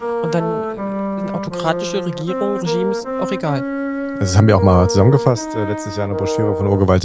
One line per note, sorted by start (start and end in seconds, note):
0.00 0.37 A#3
0.37 0.75 A3
0.76 1.49 G3
1.49 2.25 F3
2.26 2.64 C4
2.64 3.02 A#3
3.03 3.41 C4
3.41 4.55 C#4
4.56 5.32 A#3
5.34 6.09 D#4
6.09 6.82 D#3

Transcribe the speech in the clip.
Und dann äh, sind autokratische Regierungen, Regimes auch egal. Also das haben wir auch mal zusammengefasst äh, letztes Jahr in der Broschüre von Urgewalt